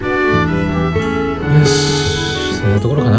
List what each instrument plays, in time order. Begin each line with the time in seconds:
0.00 double bass B3, clarinet D4, viola F#4, oboe D5
0.23 double bass A3
0.46 double bass G3, viola B4, oboe E5
0.71 double bass E3, viola G4
0.92 double bass A3, clarinet C#4, viola A4
1.39 double bass D3, clarinet D4, oboe F#5
2.12 clarinet E4
2.33 double bass D4, clarinet F#4
2.58 clarinet G4, viola B4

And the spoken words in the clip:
よしそんなところかな。